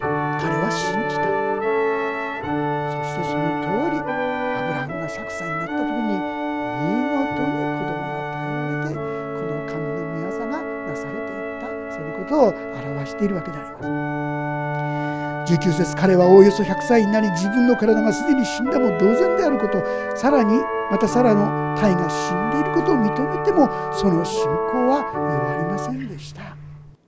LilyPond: <<
  \new Staff \with { instrumentName = "trumpet" } { \time 4/4 \tempo 4 = 74 d''2 e''4 fis''4~ | fis''4 g''4 e''4 fis''4~ | fis''2. e''4~ | e''1~ |
e''4 fis''2. | a''4. g''8 fis''4 e''4 | d''4 cis''4 d''2~ | d''2 cis''4 d''4 | }
  \new Staff \with { instrumentName = "horn" } { \time 4/4 a'1~ | a'4 b'4 a'2~ | a'1~ | a'1~ |
a'1~ | a'2. b'4~ | b'4 a'2.~ | a'1 | }
  \new Staff \with { instrumentName = "trombone" } { \time 4/4 fis'8 e'8 d'4 cis'4 d'4~ | d'2 e'4 d'4~ | d'2. cis'4~ | cis'1~ |
cis'4 d'2. | e'8 d'8 e'4 d'4 b4~ | b4 e'4 fis'2~ | fis'2 e'4 fis'4 | }
  \new Staff \with { instrumentName = "tuba" } { \time 4/4 d8 e8 fis8 g8 a4 d4 | d'8 cis'8 b4 cis'4 d'4~ | d'4 d2 a4~ | a1~ |
a4 d2. | cis'2 d'4 gis4~ | gis4 a4 d2~ | d4 fis8 g8 a4 d4 | }
>>